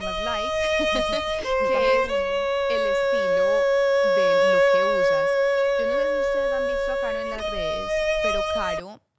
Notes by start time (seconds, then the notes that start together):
0.00 D#5
1.43 C5
2.08 C#5
7.39 D#5